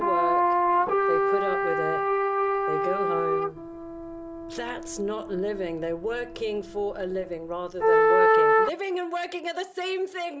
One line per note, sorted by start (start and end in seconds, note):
0.00 0.87 F4
0.89 3.49 G4
3.49 7.80 E4
7.80 8.67 A4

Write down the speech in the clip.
work, they put up with it, they go home, that's not living. They're working for a living rather than working. Living and working are the same thing.